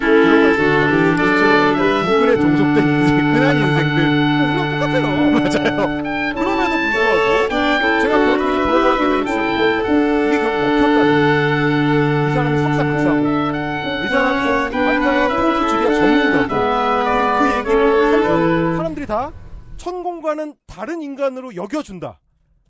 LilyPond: <<
  \new Staff \with { instrumentName = "oboe" } { \time 4/4 \tempo 4 = 102 a'2 d''4 e''4 | fis''1~ | fis''2~ fis''16 g''8 a''4~ a''16~ | a''8. g''4 fis''8 e''4. g''16~ |
g''8. fis''2.~ fis''16~ | fis''2~ fis''8 e''8 fis''4~ | fis''4 g''8 fis''8 e''4 fis''4 | e''4 d''4 cis''4 b'4 | }
  \new Staff \with { instrumentName = "violin" } { \time 4/4 e'4 fis'8 g'8 a'4 b'8 a'8~ | a'1~ | a'2.~ a'8. cis''16~ | cis''8. d''8 a'4 b'4. a'16~ |
a'1~ | a'1 | cis''4 b'4. a'4. | b'2 a'2 | }
  \new Staff \with { instrumentName = "clarinet" } { \time 4/4 cis'4 d'2~ d'8 cis'8 | d'1~ | d'2~ d'8. e'4 a'16~ | a'8. d'8 e'8 fis'4 g'8 fis'8 e'16~ |
e'8. d'2.~ d'16~ | d'1 | cis'4 d'4 e'4 d'8 cis'8 | b2 cis'8 d'8 e'4 | }
  \new Staff \with { instrumentName = "tuba" } { \time 4/4 a4 d8 e8 fis4 g8 a8 | d1~ | d8. d'2 cis'4 a16~ | a8. b8 cis'8 d'4 e'8 d'8 cis'16~ |
cis'16 a8 d'2 d4~ d16~ | d2 d'4. cis'8 | b8 ais8 b4 cis'4 d'4 | gis2 a4 e4 | }
>>